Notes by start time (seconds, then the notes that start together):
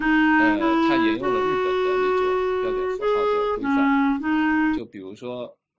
0.00 D#4
0.57 E4
1.20 F#4
2.98 G#4
3.59 C#4
4.19 D#4